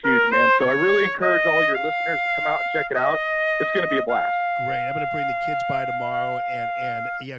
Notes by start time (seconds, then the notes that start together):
0.03 A#4
0.31 C5
0.59 C#5
1.21 D#5
1.74 F5
2.94 D#5
4.08 F5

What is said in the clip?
huge, man. So I really encourage all your listeners to come out and check it out. It's going to be a blast. Great. I'm going to bring the kids by tomorrow, and and yeah,